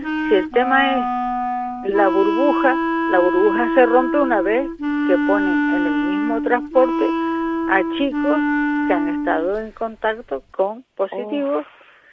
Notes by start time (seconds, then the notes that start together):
0.00 D#4
0.50 B3
1.90 E4
4.79 D4
6.71 E4
8.08 D4